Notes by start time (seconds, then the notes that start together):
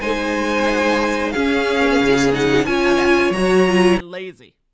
0.00 G#3 D#4 C5 G#5
1.31 C#4 G#4 F5
2.00 C#3
2.32 D#4 F#5
2.65 C#4 F4 C#5 G#5
3.30 F#3 A#5
3.36 F#4
3.66 F4